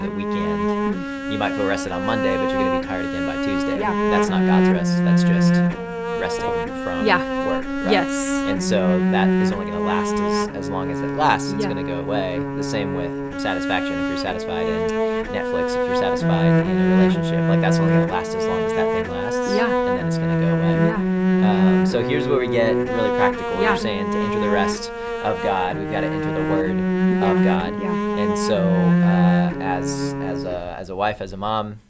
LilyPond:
\new Staff \with { instrumentName = "cello" } { \time 4/4 \tempo 4 = 63 gis4 cis'4 c'4 cis'4 | gis8 fis8 f4 ais4 c'4 | cis'4 fis4 gis4 cis4~ | cis2 cis'4 a4 |
b4 e8 fis8 e4 a4 | b4 e4 fis4 b,4 | b8 ais8 gis4 ais4 dis4 | fis4 gis4 f4 cis4 | }